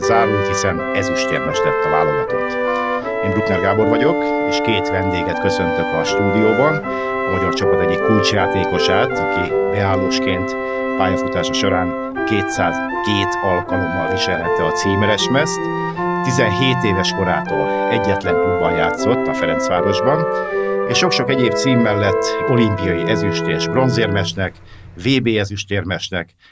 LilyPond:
<<
  \new Staff \with { instrumentName = "trumpet" } { \time 4/4 \tempo 4 = 79 d''4 e''4 c''4 d''4 | e''4 f''2 g''4 | f''4 e''4 d''4 g''4 | f''8 e''2.~ e''8 |
g''4 a''4 g''4 a''4 | ais''4 a''2 g''4 | f''4 e''4 d''2 | e''4 c''4 b'2 | }
  \new Staff \with { instrumentName = "horn" } { \time 4/4 b'4 c''2 b'4 | a'2. b'4~ | b'4 g'2.~ | g'1 |
c''1~ | c''2. b'4 | a'4 g'8 c''4. b'4~ | b'4. a'8 gis'2 | }
  \new Staff \with { instrumentName = "trombone" } { \time 4/4 g'2 a'4 g'8 f'8 | e'4 d'2.~ | d'4 c'4 b8 c'8 d'8 c'8 | d'8 b8 c'2. |
g'8 e'8 f'4 e'4 f'4 | g'4 f'4. e'8 d'4 | c'8 d'8 e'4 a'4 g'8 fis'8 | e'1 | }
  \new Staff \with { instrumentName = "tuba" } { \time 4/4 g4 c'4 a4 b4 | cis'4 d'2 b4 | g4 c'4 g8 a8 b8 a8 | b8 g8 c'2. |
e'8 c'8 f'4 c'8 ais8 a8 g8 | f8 e8 f2 g4 | a8 b8 c'4 fis4 g4 | gis4 a4 e2 | }
>>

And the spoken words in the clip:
zárult, hiszen ezüstérmes lett a válogatott. Én Bruckner Gábor vagyok, és két vendéget köszöntök a stúdióban. A magyar csapat egyik kulcsjátékosát, aki beállósként pályafutása során 202 alkalommal viselhette a címeres mezt, 17 éves korától egyetlen klubban játszott a Ferencvárosban, és sok-sok egyéb cím mellett olimpiai ezüst és bronzérmesnek, VB ezüstérmesnek,